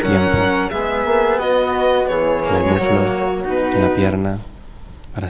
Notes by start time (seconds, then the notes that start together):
0.00 F#3 C#4 A#4 F#5
0.70 G#3 B3 G#4 E5
1.04 A#3
1.38 B3 F#4 D#5
2.07 E3 G#4 C#5
2.43 A#3
2.60 G#3
2.75 F#3 A#3 F#4
3.44 B2 D#4 B4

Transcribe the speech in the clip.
tiempo en el muslo, en la pierna, para